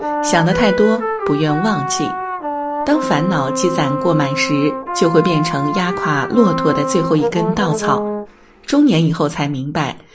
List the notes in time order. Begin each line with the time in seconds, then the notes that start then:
0.00 D4
0.50 B4
0.99 A4
1.19 G4
1.47 F#4
2.40 D4
2.92 C4
4.86 F4
5.84 G4
6.32 C4
7.18 A#3
7.31 A3
7.58 B3
7.67 A3
7.77 G#3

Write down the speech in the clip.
想的太多，不愿忘记。当烦恼积攒过满时，就会变成压垮骆驼的最后一根稻草。中年以后才明白，